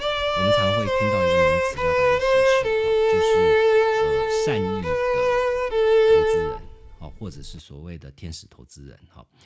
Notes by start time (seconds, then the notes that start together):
0.00 D5
0.85 C5
1.76 B4
2.19 C5
2.63 A4
4.82 B4
5.70 A4